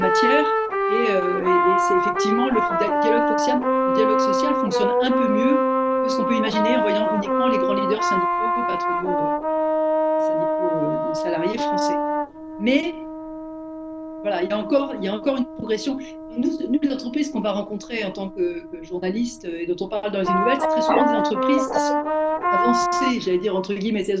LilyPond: \new Staff \with { instrumentName = "trombone" } { \time 4/4 \tempo 4 = 83 a'4 g'4 f'4 g'8 f'16 e'16 | d'4 c'4. b8 c'4~ | c'4 dis'4 c'4 f'4~ | f'8 d'8 dis'2. |
d'4 dis'2.~ | dis'1~ | dis'1 | f'8 dis'8 d'8 c'8 d'8 dis'8 f'4 | }